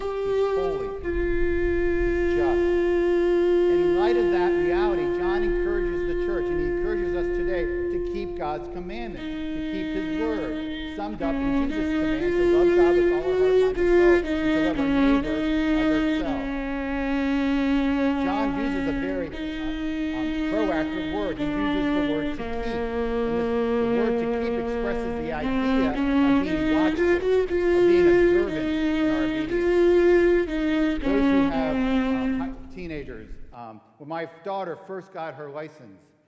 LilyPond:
\new Staff \with { instrumentName = "viola" } { \time 4/4 \tempo 4 = 59 g'4 f'2.~ | f'1~ | f'4 dis'2 cis'8 dis'8 | f'4 fis'8 f'8 dis'8 cis'8 dis'4 |
cis'2. dis'4~ | dis'4 d'4 ais2~ | ais4 c'8 cis'8 dis'8 f'16 fis'16 f'4 | dis'4 f'4 dis'8 cis'8 c'4 | }